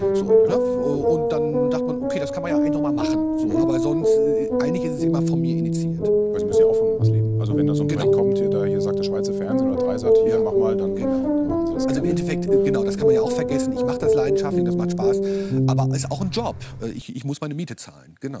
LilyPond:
\new Staff \with { instrumentName = "tuba" } { \time 4/4 \tempo 4 = 120 g8 a8 b4 ais4 b4 | cis'4 d'4 dis'4 e'4 | a4 b4 e2 | gis4 a4 a,4 d4 |
g2. c'8 b8 | a4 g4 c'8 d'8 e'8 c'8 | f4 g4 a8 b8 c'8 b8 | a8 g8 f4 g4 c4 | }